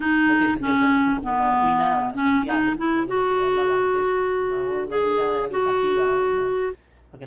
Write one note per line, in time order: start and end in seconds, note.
0.00 0.58 D#4
0.59 1.20 C#4
1.23 2.14 B3
2.14 2.44 C#4
2.45 2.76 D#4
2.77 3.07 E4
3.07 4.88 F#4
4.88 5.49 G#4
5.50 6.73 F#4